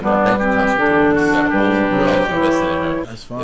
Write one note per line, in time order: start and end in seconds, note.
0.00 0.76 G3
0.00 0.38 B3
0.00 0.38 D4
0.00 0.78 B4
0.38 0.76 C4
0.38 1.14 G4
0.76 1.52 D3
0.76 2.28 D4
0.76 1.50 A4
1.14 1.49 F#4
1.49 1.90 G3
1.49 3.01 G4
1.49 2.26 B4
1.90 2.28 F#3
2.28 3.05 E3
2.28 3.05 E4
2.28 3.04 C#5